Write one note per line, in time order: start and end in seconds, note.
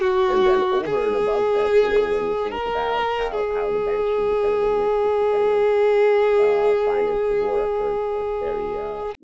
0.00 0.83 F#4
0.85 2.50 G#4
2.50 3.31 A#4
3.31 9.14 G#4